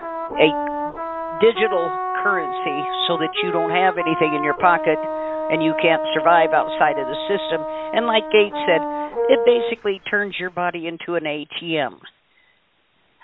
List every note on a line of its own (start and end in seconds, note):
0.00 0.30 E4
0.32 0.93 D4
0.96 1.55 E4
1.55 3.34 F#4
3.34 3.95 G#4
3.98 4.58 F4
4.60 8.50 D#4
8.50 9.10 D4
9.14 9.75 A#3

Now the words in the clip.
A digital currency so that you don't have anything in your pocket and you can't survive outside of the system. And like Gates said, it basically turns your body into an ATM.